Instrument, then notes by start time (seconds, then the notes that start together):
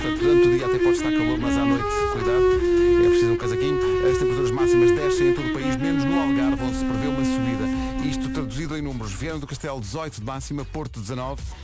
viola
0.00 D#4
0.19 F4
0.61 F#4
0.79 F4
0.97 D#4
1.41 C#4
1.78 G#4
2.20 F#4
2.59 F4
3.40 F#4
4.57 F4
4.98 F#4
5.17 F4
5.38 D#4
5.60 C4
5.79 C#4
6.57 C4